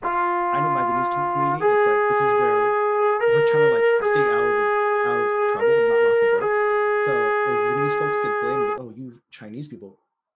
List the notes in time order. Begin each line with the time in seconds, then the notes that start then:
0.03 F4
1.60 G#4
3.20 A#4
4.01 G#4
5.59 A#4
6.40 G#4